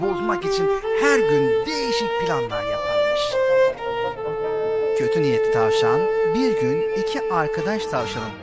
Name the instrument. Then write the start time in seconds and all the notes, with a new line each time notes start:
violin
0.00 F4
0.42 G4
0.83 A4
1.66 A#4
2.50 D5
3.31 C5
3.77 A#4
4.16 A4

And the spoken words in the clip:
bozmak için her gün değişik planlar yaparmış. Kötü niyetli tavşan bir gün iki arkadaş tavşanın